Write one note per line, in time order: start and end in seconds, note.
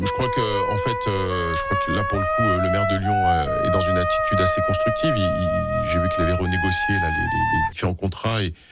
0.01 1.29 B4
1.29 2.14 C#5
2.14 2.56 D#5
2.56 2.98 E5
3.02 3.44 F#5
3.44 6.42 D#5
6.42 7.26 G#5
7.26 7.69 A5